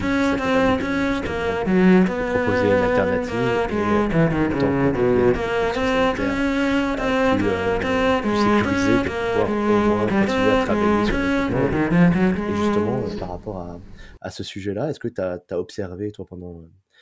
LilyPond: \new Staff \with { instrumentName = "cello" } { \time 4/4 \tempo 4 = 146 cis'4 c'4 cis'4 ais4 | fis4 b2. | ais4 gis4 e8 dis8 cis4 | b,4 ais4 c'4 cis'4~ |
cis'4 c'4 ais4 c'4 | gis4 cis'4 ais4 gis4~ | gis8 g8 c'4 gis4 cis'4 | cis8 dis8 f8 fis8 gis2 | }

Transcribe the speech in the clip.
ça t'a permis justement de, proposer une alternative et ben, le temps qu'on revienne à des conditions sanitaires plus, plus sécurisées, de pouvoir au moins continuer à travailler sur les recrutements. Et, justement, par rapport à, à ce sujet-là, est-ce que tu as, observé, toi, pendant